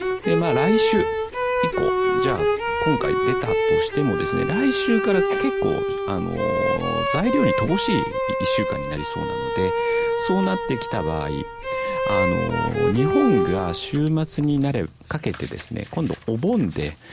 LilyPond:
\new Staff \with { instrumentName = "violin" } { \time 4/4 \tempo 4 = 139 fis'8 gis'8 a'2 b'4 | fis'4. gis'8 ais'4 fis'4 | a'4 g'2.~ | g'2~ g'8. c''4 cis''16~ |
cis''8. c''4 ais'4 c''4~ c''16~ | c''8. ais'2.~ ais'16~ | ais'2. c''4~ | c''4 ais'8 gis'8 g'2 | }